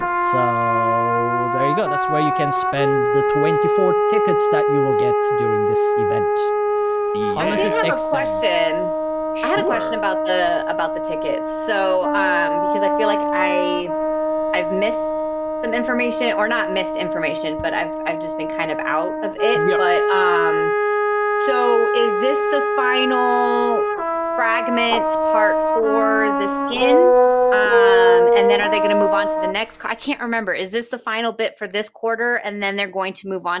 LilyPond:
\new Staff \with { instrumentName = "trombone" } { \time 4/4 \tempo 4 = 65 f'2 fis'4 gis'4~ | gis'1 | dis'1~ | dis'4 d'2 dis'4~ |
dis'1~ | dis'4 gis'2.~ | gis'2 e'4 dis'4 | cis'4 b4 ais4 dis'4 | }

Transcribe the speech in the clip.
So there you go. That's where you can spend the 24 tickets that you will get during this event. Yeah. I Unless did it have extends. a question. I had a question about the about the tickets. So, um, because I feel like I I've missed some information, or not missed information, but I've I've just been kind of out of it. Yep. But um, so is this the final fragment part for the skin? Um, and then are they going to move on to the next? I can't remember. Is this the final bit for this quarter, and then they're going to move on